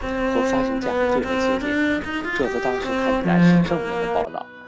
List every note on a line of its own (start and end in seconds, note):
0.02 0.82 C4
0.82 1.22 B3
1.23 1.61 C4
1.61 2.01 D4
2.04 2.24 D#4
2.24 2.43 F4
2.43 2.83 G4
2.83 3.24 C4
3.24 3.64 F3
3.66 4.25 A#3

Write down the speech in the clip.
和发行价最为接近。这则当时看起来是正面的报道，